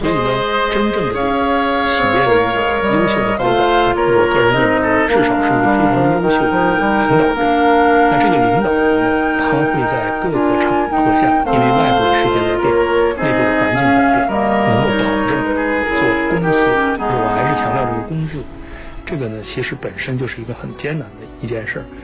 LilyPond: <<
  \new Staff \with { instrumentName = "flute" } { \time 4/4 \tempo 4 = 106 dis''2 f''2~ | f''4 dis''4 f''4 cis''4 | dis''4 f''2 g''4~ | g''4 f''2~ f''16 g''8.~ |
g''2~ g''16 gis''4 g''8.~ | g''16 f''4. dis''8 cis''4 dis''8.~ | dis''16 f''4 dis''4 cis''4 b'8. | ais'2 gis'2 | }
  \new Staff \with { instrumentName = "oboe" } { \time 4/4 c''2 cis''2~ | cis''2 c''4 ais'4~ | ais'8 a'8 ais'2.~ | ais'1~ |
ais'1~ | ais'16 c''2 ais'4 gis'8.~ | gis'4~ gis'16 ais'2~ ais'16 gis'8~ | gis'4 g'4 dis'2 | }
  \new Staff \with { instrumentName = "clarinet" } { \time 4/4 gis'1 | ais'2 f'2 | dis'4 d'2 dis'4~ | dis'4 d'2~ d'16 dis'8.~ |
dis'2~ dis'16 f'4 dis'8.~ | dis'16 c'4 f'2 dis'8.~ | dis'16 cis'4 ais4 dis'4.~ dis'16 | e'4 dis'8 cis'8 b2 | }
  \new Staff \with { instrumentName = "bassoon" } { \time 4/4 gis2 cis'4. c'8 | ais8 gis8 g4 a4 ais4 | c'4 ais8 gis8 g8 f8 dis8 f8 | g8 dis8 ais2~ ais16 dis8.~ |
dis4~ dis16 dis'4 d'4 dis'8.~ | dis'16 a2 ais4 c'8.~ | c'16 cis'4 g4.~ g16 gis4 | cis4 dis4 gis2 | }
>>